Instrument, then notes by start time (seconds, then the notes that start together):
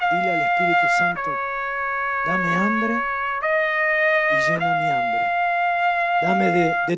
trumpet
0.00 F5
1.15 C#5
3.41 D#5
4.59 F5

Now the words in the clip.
dile al Espíritu Santo, dame hambre y llena mi hambre. Dame de, de